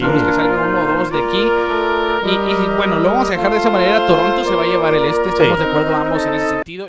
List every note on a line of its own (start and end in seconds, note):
0.00 1.09 A#2
0.00 0.53 D4
0.00 1.11 F4
0.00 0.56 A#4
0.56 1.09 D#4
0.56 1.10 C5
1.09 1.67 A#3
1.09 2.20 F4
1.09 3.32 A#4
1.09 2.21 D5
1.67 2.21 A3
2.21 3.32 G3
2.21 3.34 G4
2.21 3.34 D#5
3.32 4.42 A3
3.32 5.55 F4
3.32 4.99 C5
3.32 4.45 F5
4.42 5.53 A#3
4.42 5.56 D5
4.99 6.10 A#4
5.55 6.62 C4
5.55 6.62 D#4
5.55 6.62 D#5
6.14 6.62 A4